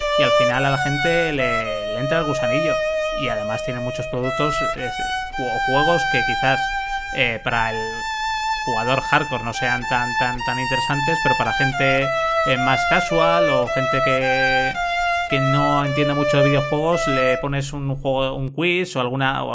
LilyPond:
\new Staff \with { instrumentName = "violin" } { \time 4/4 \tempo 4 = 110 d''4 fis''4. e''8 dis''4~ | dis''2.~ dis''8. e''16~ | e''8. fis''4 g''2~ g''16~ | g''4.~ g''16 a''2~ a''16~ |
a''4. g''8 a''4 ais''4 | a''4 g''8 f''8 e''4 f''4 | d''4 e''4 g''4 f''4 | e''4 d''2 e''4 | }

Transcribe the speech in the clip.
y al final a la gente le entra el gusanillo y además tiene muchos productos o juegos que quizás eh, para el jugador hardcore no sean tan tan tan interesantes, pero para gente eh, más casual o gente que que no entiende mucho de videojuegos, le pones un juego, un quiz o alguna o